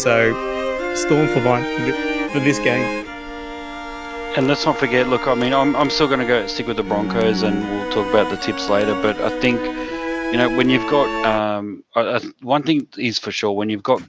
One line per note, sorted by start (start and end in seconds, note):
0.00 0.76 C4
0.00 0.76 G4
0.00 1.16 C5
0.00 0.78 D#5
0.76 1.52 D4
0.76 1.54 F4
0.76 1.54 F5
1.16 2.27 A#4
1.53 2.28 D#4
1.53 1.92 D#4
1.53 2.28 G5
1.92 2.29 D4
2.27 3.02 G#3
2.27 3.05 D#4
2.27 3.03 C5
2.27 3.04 G#5
3.02 6.82 A#3
3.02 6.86 D4
3.02 7.60 A#4
3.02 6.84 F5
6.84 7.62 F#3
6.84 7.62 C#4
6.84 9.88 F#5
7.60 8.34 B3
7.60 8.38 D#4
7.60 8.36 B4
8.34 9.10 A#3
8.34 9.14 C#5
8.41 9.14 C#4
9.11 9.87 B3
9.11 9.88 D#4
9.11 10.65 B4
9.88 11.40 E4
9.88 10.64 E4
9.88 10.67 G#5
10.64 11.40 A3
10.64 11.40 C#5
10.64 11.40 A5